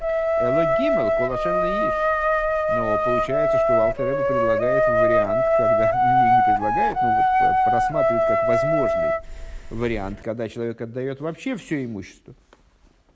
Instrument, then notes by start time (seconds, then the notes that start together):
flute
0.00 E5
1.29 D#5
3.27 E5
3.96 C#5
4.59 D#5
5.25 E5
5.91 F#5
6.59 G#5
6.93 F#5
7.91 E5